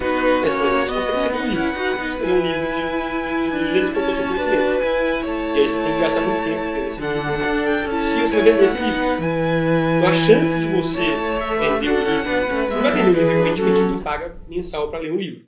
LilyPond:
<<
  \new Staff \with { instrumentName = "violin" } { \time 4/4 \tempo 4 = 137 b'4 cis''4 dis''4 fis''4~ | fis''4 gis''2.~ | gis''4 a''2 gis''4 | a''1 |
fis''4. g''8 a''4 gis''8 fis''8~ | fis''4 gis''2.~ | gis''4 a''4 e''4 fis''4~ | fis''4 e''4 b'4 a'4 | }
  \new Staff \with { instrumentName = "violin" } { \time 4/4 fis'2. b'4~ | b'1~ | b'4 cis''4 b'2 | cis''1 |
a'2. cis''4 | b'1~ | b'4 cis''4. b'8 a'4 | b'4. a'8 gis'4 fis'4 | }
  \new Staff \with { instrumentName = "viola" } { \time 4/4 dis'4 cis'4 b8 cis'8 dis'8 e'8 | fis'8 dis'8 e'2.~ | e'2 fis'4 e'4~ | e'1 |
d'2 e'2 | dis'4 e'2.~ | e'2 a'8 g'8 fis'8 e'8 | d'8 cis'8 b4 e'8 d'8 cis'4 | }
  \new Staff \with { instrumentName = "cello" } { \time 4/4 b4 ais4 b4. cis'8 | dis'8 b8 e'2. | d'4 cis'4 d'4 e'4 | a1 |
d4 d'4 cis'4 a4 | b4 e2.~ | e4 a2 d'8 cis'8 | b8 a8 gis8 fis8 e4 fis4 | }
>>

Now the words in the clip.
É, por exemplo, você consegue escrever um livro. Você vai escrever um livro de, de, de milhas e com todo o seu conhecimento. E aí você tem que gastar muito tempo criando esse livro se você vai vender esse livro. Então a chance de você vender o livro. Você não vai vender o livro recorrentemente, ninguém paga mensal para ler um livro.